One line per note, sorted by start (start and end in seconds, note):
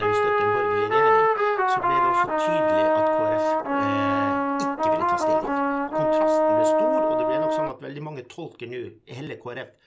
0.00 0.90 G#4
0.90 1.36 A4
1.36 1.57 G#4
1.57 1.80 F#4
1.82 2.27 F4
2.27 3.64 D#4
3.65 4.78 C#4
4.78 5.00 D#4
5.00 5.19 F4
5.19 5.42 D#4
5.46 5.91 C#4
5.91 7.70 D#4